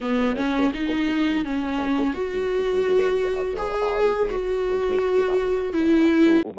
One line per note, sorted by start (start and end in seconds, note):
0.01 0.36 B3
0.36 0.71 C#4
0.73 1.44 D#4
1.44 2.13 C#4
2.13 3.56 F#4
3.56 4.28 G#4
4.30 5.73 F#4
5.73 6.43 E4